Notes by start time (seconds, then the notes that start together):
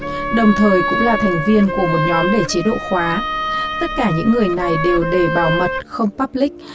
0.00 C#5
1.67 C5
2.48 D#5
4.58 C#5
5.00 C5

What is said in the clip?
đồng thời cũng là thành viên của một nhóm để chế độ khóa. Tất cả những người này đều để bảo mật, không public,